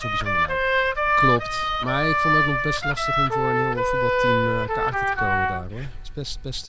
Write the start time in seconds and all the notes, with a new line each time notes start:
0.00 D#5
0.25 D5
0.48 C5
0.95 D5
1.39 D#5
1.86 D5
2.81 F5
2.96 E5
3.30 A4
3.76 B4
4.68 A4
4.92 G4
5.15 F#4